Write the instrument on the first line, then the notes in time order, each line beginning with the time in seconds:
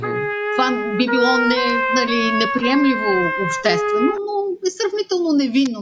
trumpet
0.01 G#4
1.07 A#4
1.56 C5
2.06 C#5
2.62 C5
3.64 G#4